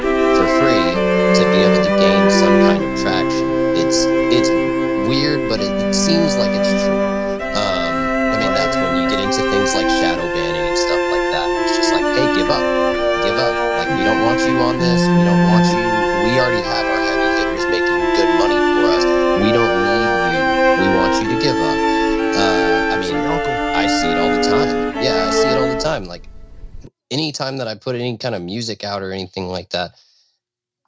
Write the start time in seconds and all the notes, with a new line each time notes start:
0.00 C4 E4 G4 E5
0.46 C5
0.93 F#3 A4 D5
1.86 G3 G4 B4
2.32 F4
2.75 C3 E4 G4 C5
5.54 G3 B3 D5
7.39 C4 E5
9.22 G4 C5 G5
9.72 E4
10.17 F4 A5
11.55 E4
11.99 D4 D5
12.48 C4
12.95 A#3 G5
13.85 C4 E4 C5
14.78 F3 F4 A5
15.72 F4
16.62 E4 G4 G5
17.56 F4 A5
18.00 E4
18.46 D4 D5
18.95 C4
19.40 A#3 G5
20.30 C4 E4 C5
20.78 A#4
21.22 C#4 A4 A5
22.17 G5
23.08 D4 F5
24.00 B3 G#4
24.91 A3 C#4 A4 E5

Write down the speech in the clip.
for free to be able to gain some kind of traction. It's it's weird, but it, it seems like it's true. Um, I mean, Well, hey, that's when you uh, get into things like shadow banning and stuff like that. And it's just like, hey, give up, give up. Like, we don't want you on this. We don't want you. We already have our heavy hitters making good money for us. We don't need you. We want you to give up. Uh, I mean, Say, Uncle. I see it all the time. Yeah, I see it all the time. Like anytime that I put any kind of music out or anything like that,